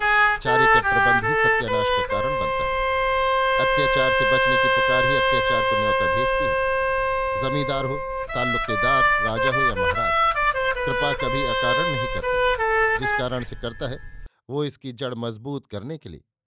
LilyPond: \new Staff \with { instrumentName = "oboe" } { \time 4/4 \tempo 4 = 145 gis'4 a'4 g'4 a'4 | b'4 c''2.~ | c''1~ | c''1~ |
c''1 | e''4 d''4. c''8 d''8 b'8 | e''4 d''8 c''8 b'4 c''4~ | c''4. b'4 a'4 gis'8 | }